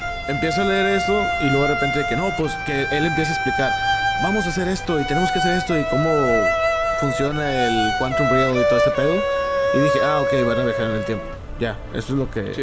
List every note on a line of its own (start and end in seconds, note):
0.00 2.43 F5
2.44 4.87 G5
4.87 5.68 F#5
5.68 7.30 E5
7.31 8.11 F#5
8.11 8.51 E5
8.54 8.94 D5
8.94 11.37 C#5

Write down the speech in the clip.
empiezo a leer esto y luego de repente de que no, pues que él empieza a explicar, vamos a hacer esto y tenemos que hacer esto y cómo funciona el Quantum Real y todo este pedo. Y dije, ah, ok, van a viajar en el tiempo. Ya, eso es lo que Sí.